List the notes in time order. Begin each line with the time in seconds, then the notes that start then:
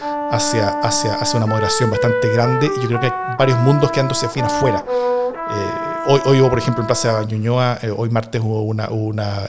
0.00 D4
1.46 A4
1.92 B4
2.43 A4
2.65 G4
2.93 F#4
3.38 E4
4.36 D4
4.85 B3
5.34 E4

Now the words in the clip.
hacia, hacia, hacia una moderación bastante grande y yo creo que hay varios mundos quedándose fin afuera. Eh, hoy, hoy hubo, por ejemplo, en Plaza Ñuñoa, eh, hoy martes hubo una, una